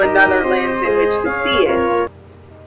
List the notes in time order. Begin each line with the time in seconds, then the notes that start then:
0.00 D#4 G4 A#4 D#5
0.42 C4 C5
0.83 G#3 G#4
1.23 C#4 C#5 F5
1.65 C4 F4 A#4 C#5
1.88 A#3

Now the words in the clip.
another lens in which to see it